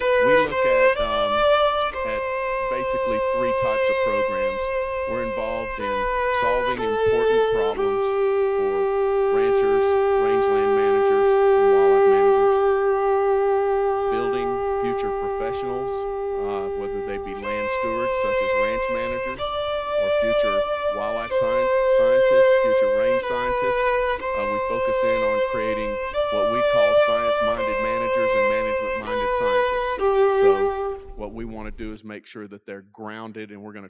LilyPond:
\new Staff \with { instrumentName = "violin" } { \time 4/4 \tempo 4 = 62 b'8 c''8 d''4 c''2~ | c''2 b'4 a'4 | g'1~ | g'1~ |
g'2 c''2 | d''2 c''2 | b'4 c''2 d''4~ | d''8 c''4. b'4 g'4 | }